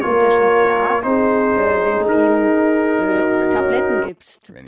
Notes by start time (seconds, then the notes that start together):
0.00 A#3 F4 A#4 C#5
1.03 C4 D#4 G#4 C5
1.55 C#4
2.05 D#4 A#4
3.05 F#4
3.58 C#4